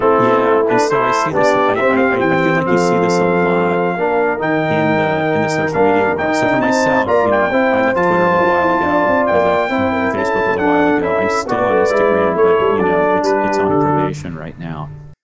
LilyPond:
<<
  \new Staff \with { instrumentName = "trumpet" } { \time 4/4 \tempo 4 = 136 a'4. b'8 c''4 d''4 | e''8 f''8 g''4 f''2~ | f''2 g''2~ | g''4 f''4 g''4 a''4 |
ais''8 g''4. a''2~ | a''4 g''2 a''4 | fis''4 e''4 d''2 | cis''4 d''4 b'4 a'4 | }
  \new Staff \with { instrumentName = "horn" } { \time 4/4 e'2 a'4 g'4~ | g'2 a'2~ | a'4 ais'2.~ | ais'2. c''4 |
d''4 c''2. | d''2 c''8 ais'8 a'4~ | a'2 b'2 | a'2 g'4. fis'8 | }
  \new Staff \with { instrumentName = "trombone" } { \time 4/4 c'4. d'8 e'4 d'4 | c'1~ | c'4 d'4 dis'2~ | dis'4 d'4 dis'2 |
f'4 e'4 f'2~ | f'2 e'2 | d'4 e'4 fis'4 e'4~ | e'4 d'2. | }
  \new Staff \with { instrumentName = "tuba" } { \time 4/4 a2. b4 | c'4 e4 f2~ | f4 ais4 dis2~ | dis4 ais4 dis'8 d'8 c'4 |
ais4 c'4 f4 f'8 e'8 | d'8 c'8 ais4 c'4 cis'4 | d'4 cis'4 b8 a8 gis4 | a8 g8 fis4 g4 d4 | }
>>